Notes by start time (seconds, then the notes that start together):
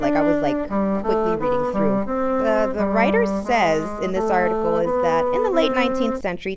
0.00 D4
0.69 G3
1.02 A3
1.39 B3
1.72 G3
2.05 C4
2.77 G3
3.43 G#3
4.14 A3
4.83 B3
5.50 C4